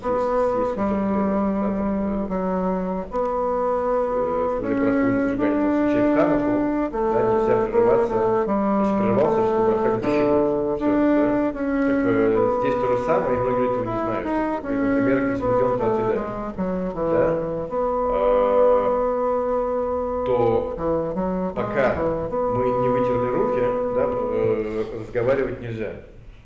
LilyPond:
\new Staff \with { instrumentName = "bassoon" } { \time 4/4 \tempo 4 = 78 b4 g2 fis4 | b2 cis'4 d'4~ | d'4 a4 ais8 a8 g4 | a4 d4 d'4 cis'4 |
b2 e'8 dis'8 cis'4 | b8 a8 gis8 fis8 e4 b4~ | b2. e8 fis8 | gis8 e8 b2. | }